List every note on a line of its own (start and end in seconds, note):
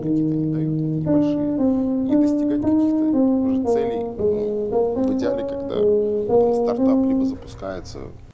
0.00 1.04 D#3
1.06 1.58 D4
1.58 2.09 C4
2.09 2.61 D4
2.63 3.13 D#4
3.13 3.64 C4
3.64 4.16 A#3
4.18 4.70 G#3
4.71 4.95 A#3
4.95 5.21 C4
5.21 5.73 C#4
5.74 6.26 G#3
6.28 6.77 A#3
6.77 7.29 C4